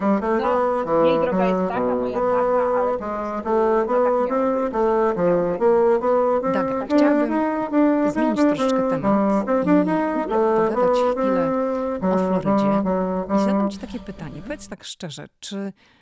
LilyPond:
\new Staff \with { instrumentName = "bassoon" } { \time 4/4 \tempo 4 = 140 g8 a8 b4 e4 fis4 | b,4 b2 gis4 | a4 b4 c'4 a4 | f4 ais4 b4 c'4 |
d'4 dis'4 d'4 dis'8 d'8 | c'4 g4 c'8 d'8 dis'4 | a4 b4 c'2 | fis4 g4 fis4 g4 | }